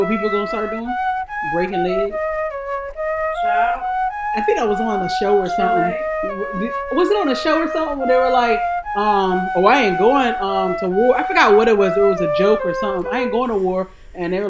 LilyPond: \new Staff \with { instrumentName = "flute" } { \time 4/4 \tempo 4 = 143 e''2 fis''4 gis''4 | fis''8 e''8 dis''4 cis''4 dis''4 | f''4 fis''8. gis''4~ gis''16 fis''4~ | fis''4 f''4 dis''4 cis''4~ |
cis''4 dis''2 f''4~ | f''4 gis''4 fis''2~ | fis''4 e''4 fis''2 | e''4 d''4 c''4 b'4 | }